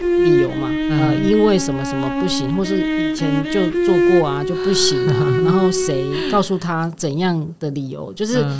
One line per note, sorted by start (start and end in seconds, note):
0.00 0.48 F4
0.48 1.54 D#4
1.54 2.61 C#4
2.63 3.17 D#4
3.19 3.44 C#4
3.44 3.71 D#4
3.72 4.24 F4
4.24 6.38 F#4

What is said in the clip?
理由嘛，呃，因为什么什么不行，或是以前就做过啊就不行啊， 然后谁告诉他怎样的理由，就是